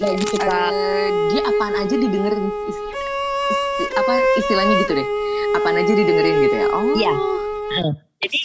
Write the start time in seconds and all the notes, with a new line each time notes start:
0.00 G#4
2.93 C#5
3.91 C5
4.40 C#5
4.88 G#4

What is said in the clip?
lagi suka. eh, dia apaan aja didengerin. Apa istilahnya gitu deh. Apaan aja didengerin gitu ya. Oh. Iya. Jadi